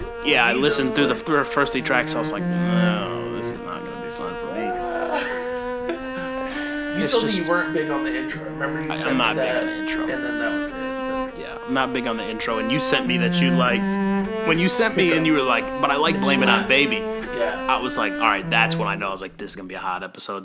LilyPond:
\new Staff \with { instrumentName = "cello" } { \time 4/4 \tempo 4 = 101 ais4 a4 ais4 dis4 | f4 ais,4 ais2 | b2 c'4 d'4 | dis'2 dis2 |
dis'4 d'4 c'4 ais4~ | ais4 c'4 f4 g4 | a8 b8 c'2 g4 | a4 b8 c'8 d'4 e4 | }